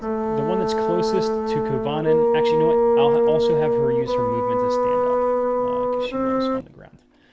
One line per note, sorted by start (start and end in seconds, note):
0.00 2.03 A3
2.03 4.04 A#3
4.04 6.08 B3
6.10 6.61 C4